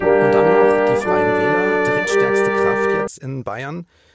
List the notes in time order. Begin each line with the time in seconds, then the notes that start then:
0.00 G3 A#3 D4 G4
1.00 F#3 D4 A4 D5
2.05 G3 G4 A#4